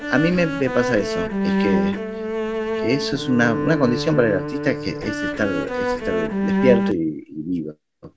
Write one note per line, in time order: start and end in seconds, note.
0.00 0.31 D4
0.34 0.64 C#4
0.64 0.95 B3
0.99 1.30 A3
1.30 1.92 G3
1.95 3.14 A3
3.14 5.01 D3
5.05 5.36 D4
5.37 5.68 C#4
5.68 5.99 B3
5.99 6.30 A3
6.30 6.91 G3